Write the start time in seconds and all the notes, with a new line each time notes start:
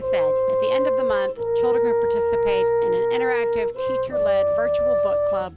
0.00 C5
1.37 A#4
3.75 C5
4.11 D5